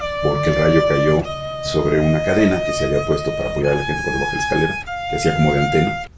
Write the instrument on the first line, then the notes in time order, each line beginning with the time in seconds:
violin
0.00 D5
1.24 D#5
3.63 G#5
4.86 F5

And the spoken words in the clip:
porque el rayo cayó sobre una cadena que se había puesto para apoyar a la gente cuando baja la escalera, que hacía como de antena,